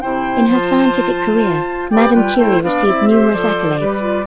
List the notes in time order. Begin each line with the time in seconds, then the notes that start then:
0.00 C3 E4 C5 G5
0.48 F3 F4 A5
1.43 F4
1.89 B3 G4 D5 G5
2.12 G3 F4 B4
2.35 A3 E4 C5
2.62 B3 D4 D5 F5
2.85 C4 E4 E5
3.08 G4 C5
3.32 F3 A4 D5
3.79 G3 G4 B4
4.00 F4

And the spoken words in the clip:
In her scientific career, Madame Curie received numerous accolades.